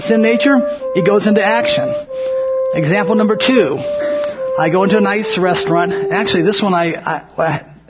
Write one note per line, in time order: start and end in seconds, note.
0.00 0.79 D5
0.79 1.21 C5
1.23 2.06 D5
2.07 2.90 C5
2.90 3.31 B4
3.31 3.73 C5
3.75 4.36 D5
4.36 4.75 C5
4.75 5.17 B4
5.20 5.41 A4
5.41 6.66 G4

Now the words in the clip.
sin nature, it goes into action. Example number two. I go into a nice restaurant. Actually, this one I, I